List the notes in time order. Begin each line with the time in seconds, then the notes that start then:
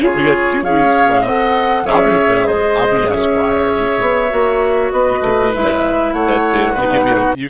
0.00 C#3 F4 G#4 C#5
0.62 C#4 G#4 C#5 F5
1.21 C4 A4 D#5 F#5
1.85 C#4 G#4 C#5 E5
2.46 G#3 C5 D#5
3.08 C#4 C#5 E5
4.01 B3
4.29 A#3 F#4
4.91 B3 B4 D#5
5.21 A3
5.54 G#3 E4 E5
6.13 A3 C#5 F#5
6.73 B3 D#4 B4
7.06 F#4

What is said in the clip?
we got two weeks left. I'll be Bill. I'll be Gotta do it. Esquire. You can you can be Ted- uh Ted Theodore you could be the, you